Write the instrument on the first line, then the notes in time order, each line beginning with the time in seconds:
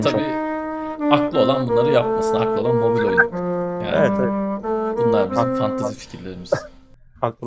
bassoon
0.00 D#4
0.98 D4
1.31 C4
1.67 A#3
1.99 A3
2.62 A#3
3.31 F3
3.94 G3
4.62 A3
4.94 A#3
5.27 C4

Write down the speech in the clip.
tabii aklı olan bunları yapmasın. Aklı olan mobil oyun. Yani evet, evet. Bunlar bizim Ak- fikirlerimiz. aklı